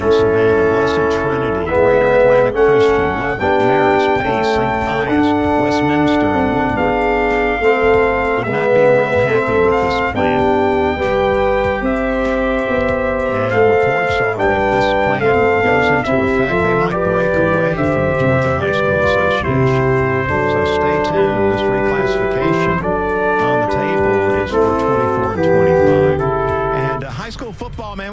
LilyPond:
<<
  \new Staff \with { instrumentName = "trumpet" } { \time 4/4 \tempo 4 = 71 a'2 e''4 fis''4 | g''2 fis''2 | f''2 e''4. f''8 | g''2 e''2 |
f''4 g''4 f''4 e''4 | d''4 e''4 d''4 c''4~ | c''4 b'4. c''8 d''4 | b'4 a'4 g'4 a'4 | }
  \new Staff \with { instrumentName = "horn" } { \time 4/4 e'2~ e'8 b'8 a'4 | g'4 a'2. | gis'4 a'4 b'4 a'4 | g'4 b'4 c''2~ |
c''4 b'4 a'4 g'8 a'8 | b'4 c''4 b'4 g'4 | a'4 g'2 a'4 | g'4 e'8 fis'8 g'2 | }
  \new Staff \with { instrumentName = "trombone" } { \time 4/4 cis'2 b4 cis'4 | d'4 a4 d'2~ | d'4 c'4 b4 c'4 | d'4 g'2. |
a'4 d'4 c'8 d'8 e'8 f'8 | g'2~ g'8 f'8 e'4 | d'2 e'4 d'4~ | d'4 c'4 b4 e'4 | }
  \new Staff \with { instrumentName = "tuba" } { \time 4/4 a2 gis4 a4 | b4 cis'4 d'4. c'8 | b4 a4 gis4 a4 | b4 g4 c'4 b4 |
a4 g4 a8 b8 c'8 f8~ | f8 e8 d8 c8 g4 c4 | fis4 g4 fis8 e8 fis4 | g4 a4 e8 d8 cis4 | }
>>